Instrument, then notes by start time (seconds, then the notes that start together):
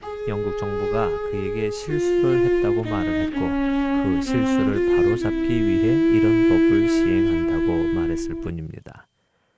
viola
0.02 G#4
1.88 F4
2.84 D#4
3.32 C#4
4.26 C4
4.74 F4
5.20 E4